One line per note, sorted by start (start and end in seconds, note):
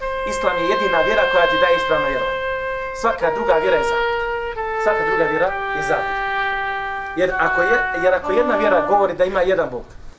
0.00 3.18 C5
3.19 4.55 A#4
4.55 5.46 A4
5.46 7.28 G4
7.29 8.20 F#4
8.22 9.13 D4